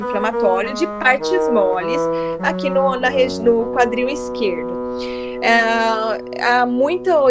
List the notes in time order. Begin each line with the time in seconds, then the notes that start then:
0.00 B3
0.31 A#3
0.62 G#3
1.18 D#3
1.78 E3
2.38 F#3
2.97 F#2
3.56 B2